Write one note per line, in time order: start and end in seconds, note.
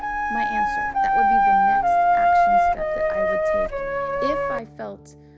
0.00 0.92 G#5
0.93 1.82 G5
1.82 2.74 F5
2.75 3.68 D#5
3.70 4.59 C#5